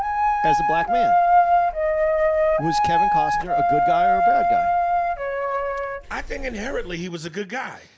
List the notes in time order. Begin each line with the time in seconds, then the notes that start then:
0.00 G#5
0.86 F5
1.72 D#5
2.58 G#5
3.47 F5
5.17 C#5